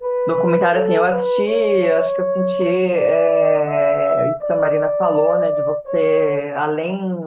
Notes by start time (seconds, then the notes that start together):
0.00 B4
0.73 A4
1.09 B4
1.46 C#5
2.94 D5
3.66 E5
4.40 D5
5.85 C#5